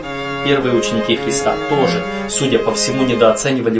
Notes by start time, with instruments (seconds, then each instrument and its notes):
0.00 cello C#3, viola G#4, violin C#5 F5
0.58 cello G#3, violin C5 D#5
1.15 cello C#3, violin C#5 F5
1.44 cello D#3
1.74 cello F3
2.02 cello G3
2.29 cello G#3, violin C5 D#5